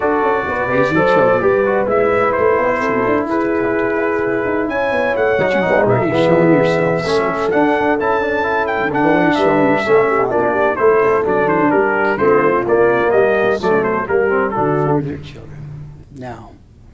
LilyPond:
<<
  \new Staff \with { instrumentName = "trumpet" } { \time 4/4 \tempo 4 = 128 d''1 | e''4 c''2 b'4~ | b'2 gis''4 fis''4~ | fis''8 e''2.~ e''8 |
fis''4 a''4. g''8 fis''4 | e''2 d''4 c''4 | d''8 c''8 ais'4 c''4 d''4 | dis''4 d''8 c''8 ais'4 a'4 | }
  \new Staff \with { instrumentName = "horn" } { \time 4/4 a'4 b'4 c''4 b'4~ | b'2 a'4 gis'4~ | gis'2 cis''2~ | cis''8 b'16 a'16 gis'2 a'4~ |
a'1 | b'4 a'8 g'8 f'8 g'8 a'4~ | a'4 g'4 f'2 | g'4 a'4 g'4 fis'4 | }
  \new Staff \with { instrumentName = "trombone" } { \time 4/4 fis'4. g'8 a'4 g'8 fis'8 | e'1~ | e'2.~ e'8 dis'16 cis'16 | dis'4 b2 cis'4 |
d'4 e'8 d'8 e'4 d'4~ | d'4 cis'4 d'4 e'4 | d'2 c'4 ais4~ | ais4 a4 ais8 c'8 d'4 | }
  \new Staff \with { instrumentName = "tuba" } { \time 4/4 d'8 cis'8 b4 fis4 g4 | gis4 a8 b8 c'8 d'8 e'4~ | e'4. dis'8 cis'8 b8 a8 fis8 | b8 b,8 e2 a4 |
d'4 cis'2 d'4 | g4 a4 ais4 a4 | fis4 g4 a4 ais4 | g4 fis4 g4 d4 | }
>>